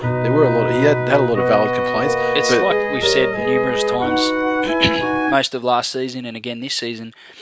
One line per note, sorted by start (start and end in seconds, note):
0.00 1.35 B2
0.00 1.33 D#4
0.00 1.33 F#4
0.00 1.33 B4
1.33 2.01 B3
1.33 2.68 F#4
1.33 3.00 B4
1.33 4.00 D#5
2.02 2.67 A#3
2.67 3.00 G#3
2.67 3.01 G#4
3.00 3.34 G3
3.00 3.34 A#4
3.00 3.34 C#5
3.34 4.00 G#3
3.34 3.98 G#4
3.34 5.35 B4
3.98 4.66 D#4
3.98 4.65 F#4
3.98 4.67 F#5
4.66 4.98 E4
4.66 5.00 E4
4.66 5.33 G#5
4.98 5.32 D#4
4.98 5.34 F#4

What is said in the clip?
There were a lot. Of, he had had a lot of valid complaints. It's But- like we've said numerous times, most of last season and again this season.